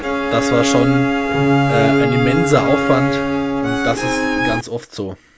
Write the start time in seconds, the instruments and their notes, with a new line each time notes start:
0.00 double bass C#4, clarinet C#4, violin G#4 F5
1.33 double bass C#3
2.62 double bass C#4
3.63 violin F#5
3.96 double bass C4, clarinet D#4, violin G#5